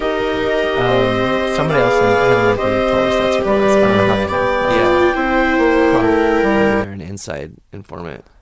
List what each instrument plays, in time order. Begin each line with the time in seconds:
0.00 bassoon D#4, viola G4 A#4, clarinet D#5
0.84 bassoon C4, viola C5
1.69 bassoon B3, viola G#4 D5, clarinet F5
2.56 bassoon C4, viola G4 C5, clarinet D#5
3.43 bassoon G3, viola B4, clarinet D5
4.27 bassoon B3, viola D5, clarinet G5
4.74 viola F4
5.14 bassoon C4, viola E4 C5
5.58 bassoon A#3
6.01 bassoon A3, viola A#4
6.42 bassoon G3